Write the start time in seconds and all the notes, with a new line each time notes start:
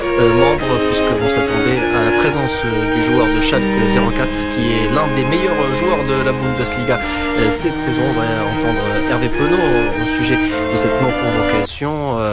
0.00 A#3 F4 A#4 C#5
0.58 C4 D#4 G#4 D#5
1.19 C#4 F5
1.46 D#4 F#5
1.73 D4 F4 A#4 G#5
2.33 D#4 G5
3.50 G3 A#5
4.08 G#3 C5 G#5
6.41 F5
7.00 A#3 D4 A#4
7.58 D#3 D#4 G5
8.75 D#4
9.31 D4 F4 G#5
9.91 D#4 G5
10.49 A3 C5 F5
11.08 B3 D4 D5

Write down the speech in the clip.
membres puisqu'on s'attendait à la présence du joueur de Schalke 04 qui est l'un des meilleurs joueurs de la Bundesliga cette saison. On va entendre Hervé Penaud au sujet de cette non-convocation.